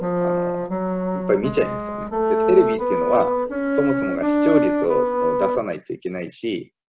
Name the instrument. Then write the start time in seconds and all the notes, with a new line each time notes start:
bassoon
0.00 F3
0.69 F#3
1.42 G#3
2.10 A3
2.77 B3
3.49 C#4
4.21 D4
4.87 B3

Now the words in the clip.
あのいっぱい見ちゃいますよね。でテレビっていうのはそもそもが視聴率を出さないといけないし